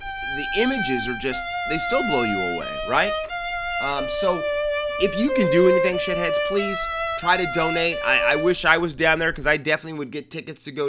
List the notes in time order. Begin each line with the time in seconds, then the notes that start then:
0.00 G5
1.29 F5
2.60 D#5
3.29 F5
3.95 D5
5.27 C5
5.92 D5
6.57 E5
7.21 F5
7.90 D5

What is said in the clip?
the images are just, they still blow you away, right? Um, so if you can do anything, shitheads, please try to donate. I, I wish I was down there because I definitely would get tickets to go